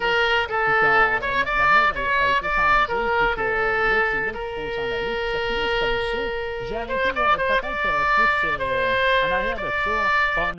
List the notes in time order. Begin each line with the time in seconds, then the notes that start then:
0.00 A#4
0.49 A4
1.21 C#5
1.45 D5
1.94 C#5
2.42 D5
2.88 A#4
3.36 A4
4.34 A#4
6.88 C5
7.15 D5
7.37 C5
7.62 D5
8.58 C5
9.56 D5